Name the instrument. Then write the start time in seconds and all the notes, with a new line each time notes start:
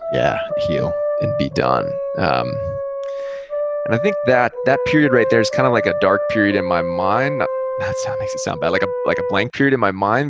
horn
0.00 E5
0.50 D5
1.50 C#5
3.49 D5
4.52 B4
5.01 C5
5.50 D5
6.50 C5
8.51 B4